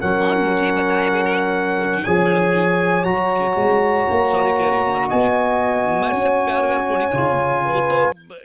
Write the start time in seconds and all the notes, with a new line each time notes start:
0.00 F#3 C#4 A#4 F#5
2.03 F3 G#4 C#5 G#5
3.04 F#3 F#4 A#5
3.56 G#3
4.09 A#3
5.07 B3 D#5 G#5
6.09 C#4 C#5
7.11 C#3 F4
7.64 B4